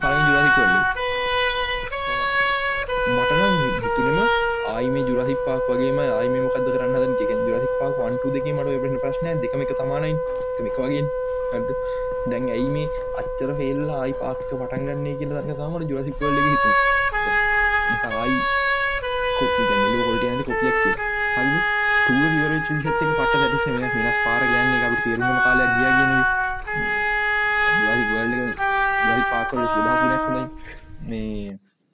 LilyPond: \new Staff \with { instrumentName = "oboe" } { \time 4/4 \tempo 4 = 63 fis'4 b'4 cis''4 b'4 | ais'4 b'2.~ | b'1~ | b'1~ |
b'4 cis''4 gis'4 cis''4 | b'4. a'8 gis'2 | ais'4 gis'4. fis'4. | gis'2 g'4 dis'4 | }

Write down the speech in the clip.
පලින් ජුරසික් වල්ල මටනම් හිතුනෙම ආයිම ජුරසික් පාක් වගේ ආයිම මොකද කරන්න එක ජුරසික් පාක් වන්ටු දෙක මට ප්‍රශ්න ප්‍රශ්නය දෙකම එක සමානයි. එකක වගේ ඇද දැන් ඇයි මේ අච්චර ෆෙල්ලා ආයි පාක පටන්ගන්නේ කියල දන්න තමට ජුරසික් වල්ල හිතුන. මේක ආයි කොප්මික මෙලෝ කොල්ට යනද කොපියක් කියලා. හරිද ටුව විවර විසත්තක පට තැටිස් වෙන වෙනස් පාර ගයන්න අපට තේරුගන කාලයක් ගිය කියන මේ ජුරසික් වල්ඩ ජුරසි පාකොට සිදහස් ගුණයක් හොඳයි. මේ